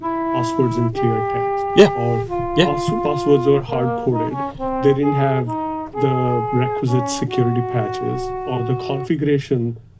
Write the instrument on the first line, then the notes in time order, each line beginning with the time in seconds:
saxophone
0.00 E4
0.92 G4
2.25 F4
3.66 A#3
4.10 D#4
4.29 C#4
4.56 C4
5.00 G#4
5.43 D#4
5.92 G#4
6.83 C#4
7.25 F#4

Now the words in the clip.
passwords in clear text Yeah. or Yeah. pass- passwords were hard coded they didn't have the requisite security patches or the configuration